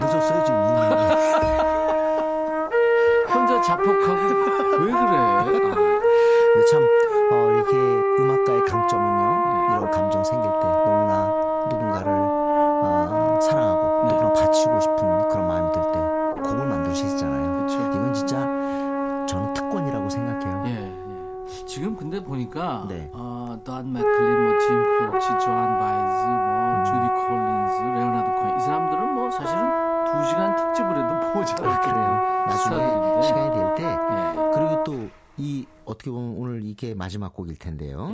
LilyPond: \new Staff \with { instrumentName = "trombone" } { \time 4/4 \tempo 4 = 55 dis'2~ dis'8 ais'8 f'8 g'8~ | g'8 f'8 g'16 gis'16 ais'4 gis'8 g'4 | f'4 dis'2 d'4 | dis'2. cis'4~ |
cis'2. fis'4~ | fis'2 gis'4 fis'4~ | fis'2. e'4~ | e'4 fis'4 dis'4 e'8 dis'8 | }